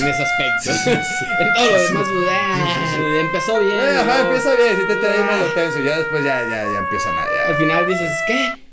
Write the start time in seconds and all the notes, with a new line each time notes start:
0.00 F5
0.67 F#5
1.28 F5
1.62 D#5
1.92 C#5
2.58 C5
3.54 A#4
6.62 C#5
7.25 D5
7.89 E5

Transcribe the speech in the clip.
En ese aspecto. en todo lo demás, pues, ah, empezó bien. Eh, empieza bien, sí te trae Ah. medio tenso. Ya después ya, ya, ya empiezan a ya. Al final dices, ¿qué?